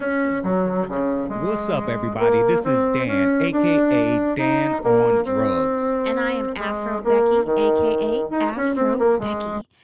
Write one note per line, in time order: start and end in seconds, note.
0.00 0.42 C#4
0.43 0.87 F#3
0.88 1.28 C#3
1.28 2.16 G#3
2.18 2.62 A#3
2.64 3.07 C4
3.07 3.50 C#4
3.51 4.38 D4
4.38 4.82 D#4
4.83 5.24 A#3
5.24 6.56 C4
6.58 7.02 G#3
7.04 7.45 A#3
7.45 8.30 D#3
8.30 8.52 D#4
8.56 8.75 C#4
8.75 8.97 C4
8.99 9.18 A#3
9.18 9.61 G#3